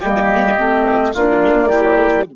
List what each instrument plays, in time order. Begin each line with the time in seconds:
0.00 bassoon G3, clarinet A#3, oboe G4, flute D#5
0.57 bassoon A3, clarinet C4
1.13 bassoon A#3, clarinet D4, oboe F4, flute D5
1.68 clarinet E4, oboe G4